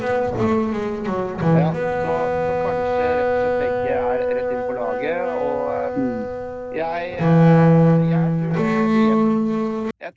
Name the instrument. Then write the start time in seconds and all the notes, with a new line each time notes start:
double bass
0.00 B3
0.38 A3
0.72 G#3
1.06 F#3
1.41 E3
1.73 B3
7.19 E3
8.57 A3